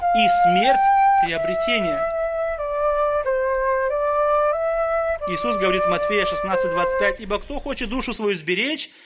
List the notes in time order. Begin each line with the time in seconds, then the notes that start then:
0.00 F5
0.62 G5
1.32 E5
2.58 D5
3.24 C5
3.89 D5
4.52 E5
5.20 D5
6.51 C5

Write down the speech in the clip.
и смерть приобретения. Иисус говорит в Матфея 16:25, «Ибо кто хочет душу свою сберечь,